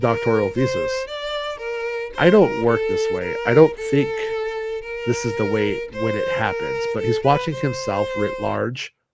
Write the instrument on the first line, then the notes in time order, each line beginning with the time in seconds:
violin
0.00 A#4
0.55 C5
1.07 D5
1.57 A#4
2.14 C5
2.39 A#4
2.68 A4
3.20 A#4
3.76 A4
4.81 A#4
5.93 C5
6.43 A#4
6.97 A4
7.22 B4
7.50 C5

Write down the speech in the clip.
doctoral thesis. I don't work this way. I don't think this is the way when it happens, but he's watching himself writ large